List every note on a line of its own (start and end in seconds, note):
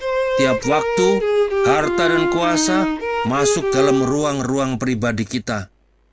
0.00 0.60 C5
0.62 1.20 A#4
1.20 1.50 G#4
1.50 1.80 G4
1.82 2.41 F4
2.41 3.00 D#4
3.00 3.30 A#4
3.35 3.61 G#4
3.61 4.21 G4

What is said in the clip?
tiap waktu, harta dan kuasa masuk dalam ruang-ruang pribadi kita.